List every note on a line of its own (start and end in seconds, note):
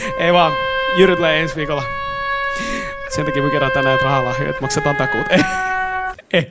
0.00 1.54 C5
1.57 3.10 C#5
3.10 4.61 C5
4.61 5.36 G#4
5.36 6.13 F#4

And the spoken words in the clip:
Ei vaan, Jyri tulee ensi viikolla. Sen takia me kerran tänään rahalahjoja, että maksetaan takuut. Ei, ei